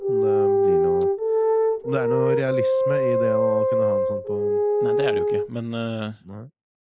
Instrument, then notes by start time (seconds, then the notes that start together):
horn
0.00 G4
1.18 A4
1.83 A#4
2.44 C5
4.25 G#4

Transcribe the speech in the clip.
Om det blir noe Om det er noe realisme i det å kunne ha en sånn på Nei, det er det jo ikke. Men uh,